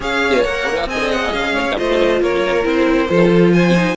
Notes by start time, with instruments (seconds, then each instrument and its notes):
0.00 cello C#4, viola G#4, violin C#5 F5
0.43 cello A#3, viola A#4, violin F#5
0.85 cello C4, viola G#4, violin D#5 G#5
1.11 violin F#5
1.32 cello C#4, violin F5
1.54 violin C#5
1.76 cello A3, viola F4, violin C5 D#5
2.21 cello A#3, violin A#4 C#5
2.62 cello C4, viola E4, violin C5
3.08 cello F3, viola F4, violin A4
3.52 violin C5 G#5
3.75 viola D#4